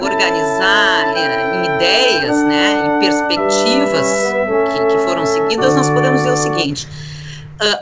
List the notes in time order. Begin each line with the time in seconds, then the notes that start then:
0.00 C#4 E4 A4 A5
1.14 G5
2.24 D4 F#5
3.35 G3 B4 E5
3.89 C#4
4.20 B3
4.46 A3 C#4 A4
5.56 D3 F#4 D5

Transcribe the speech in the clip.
organizar é, em ideias, né, em perspectivas que, que foram seguidas, nós podemos dizer o seguinte: Uh,